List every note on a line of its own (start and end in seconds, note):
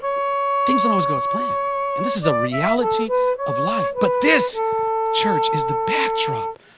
0.00 2.18 C#5
2.20 2.49 D5
2.50 2.78 E5
2.78 3.06 A4
3.06 3.35 B4
3.35 3.93 C#5
3.93 4.51 B4
4.52 6.55 A4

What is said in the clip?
things don't always go as planned. And this is a reality of life. But this church is the backdrop